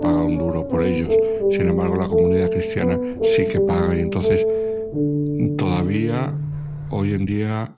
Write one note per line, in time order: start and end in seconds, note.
0.00 0.34 D4
0.34 0.69 C#4
0.70 1.05 B3
1.07 1.39 A3
1.39 2.10 G3
2.10 2.80 A3
2.80 3.15 B3
3.20 3.53 A3
3.53 4.22 G3
4.22 4.92 A3
4.92 6.33 D3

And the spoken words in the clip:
paga un duro por ellos. Sin embargo, la comunidad cristiana sí que paga y entonces todavía hoy en día